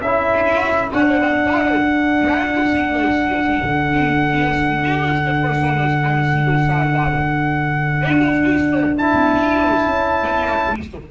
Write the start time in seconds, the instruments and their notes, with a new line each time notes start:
0.00 tuba C#4, trombone E4, horn A4, trumpet E5
0.90 trombone D4, tuba D4, trumpet F#5
3.62 tuba D3
8.07 tuba D4
8.97 trombone E4, trumpet A5
9.86 tuba C#4